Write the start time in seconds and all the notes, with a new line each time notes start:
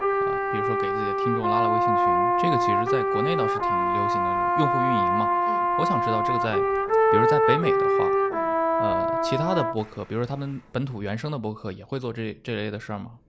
0.00 G4
1.42 F4
2.86 G4
3.59 F4
6.52 G4
6.88 A4
7.61 G4
8.32 E4